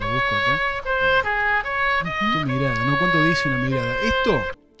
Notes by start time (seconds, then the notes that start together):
0.00 C#5
0.85 C5
1.23 G#4
1.64 C#5
2.04 D#5
2.48 C#5
3.70 C5